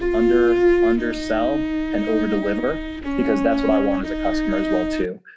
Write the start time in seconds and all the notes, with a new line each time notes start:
0.00 F4
0.98 D#4
3.03 C#4
4.03 D#4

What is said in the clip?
under undersell and over deliver because that's what I want as a customer as well too.